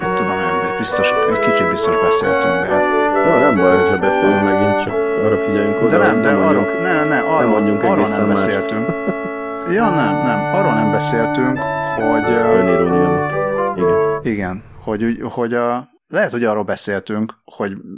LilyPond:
<<
  \new Staff \with { instrumentName = "trumpet" } { \time 4/4 \tempo 4 = 135 cis''2 d''4 e''4 | cis''4 fis''4 d''4 e''4 | fis''4 g''4 fis''4 e''4~ | e''1~ |
e''1~ | e''2 fis''2~ | fis''2 a''4 fis''4 | e''4 d''2 cis''4 | }
  \new Staff \with { instrumentName = "horn" } { \time 4/4 ais'2 b'2 | a'4 cis''4 fis'4 b'4 | a'4 g'4 d''4 a'4~ | a'1~ |
a'1~ | a'1~ | a'2.~ a'8 d''8 | cis''4 a'4 b'4 a'4 | }
  \new Staff \with { instrumentName = "trombone" } { \time 4/4 fis'2. e'4~ | e'4 cis'4 d'2 | cis'4 d'2 cis'4~ | cis'1~ |
cis'1~ | cis'2 d'2~ | d'2 e'4 d'8 a'8~ | a'8 g'8 fis'4 g'8 f'8 e'4 | }
  \new Staff \with { instrumentName = "tuba" } { \time 4/4 fis2 b8 a8 gis4 | a4 ais4 b8 a8 g4 | a4 b4 g4 a4~ | a1~ |
a1~ | a2 d2~ | d4 d'4 cis'4 d'8 fis8 | a4 d4 g4 a4 | }
>>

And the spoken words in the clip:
Mit tudom én, biztos, egy kicsit biztos beszéltünk, de hát Jó, nem baj, hogyha beszélünk a... megint, csak arra figyeljünk oda, de nem, hogy de nem mondjunk, arról, ne, ne, arról, nem mondjunk arról nem mást. beszéltünk. ja, nem, nem, arról nem beszéltünk, hogy... Önirónia volt. Igen. Igen, hogy, hogy a, lehet, hogy arról beszéltünk, hogy